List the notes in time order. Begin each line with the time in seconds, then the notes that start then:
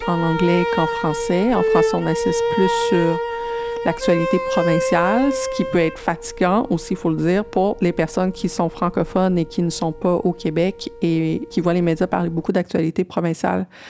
0.00 A#4
1.53 A4
2.00 A#4
4.00 C5
5.98 A#4